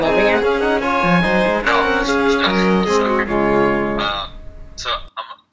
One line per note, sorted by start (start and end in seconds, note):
0.00 0.42 C4
0.00 0.41 D#4
0.00 0.81 G#4
0.00 0.32 G#5
0.32 0.42 F#5
0.42 0.61 C#4
0.42 1.03 C#4
0.42 0.60 F5
0.60 0.81 D#4
0.60 0.80 F#5
0.80 1.21 F4
0.80 1.22 C#5
0.80 1.61 G#5
1.03 1.23 F3
1.21 1.45 F#3
1.21 1.62 D#4
1.21 1.63 C5
1.46 1.64 G#3
1.64 1.84 A#3
1.64 2.86 C#4
1.64 2.05 A#4
1.64 2.06 F#5
1.84 2.04 C4
2.06 2.45 C#4
2.06 2.45 G#4
2.06 2.46 F5
2.45 2.86 F#3
2.45 2.84 A#4
2.45 3.27 D#5
2.84 3.27 G#3
2.84 3.26 C4
2.84 3.05 G#4
3.05 3.26 F#4
3.26 4.09 C#3
3.26 4.08 G#3
3.26 4.07 F4
3.26 4.08 C#5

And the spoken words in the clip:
over here? No, it's, it's not soccer. Uh, so I'm